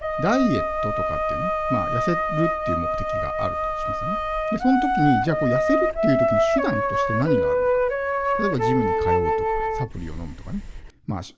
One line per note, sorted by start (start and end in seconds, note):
0.00 4.59 D#5
4.59 5.25 F#5
5.26 5.92 D#5
5.94 6.58 E5
6.58 7.23 C#5
7.25 7.89 B4
7.89 8.55 C#5
8.58 9.90 A4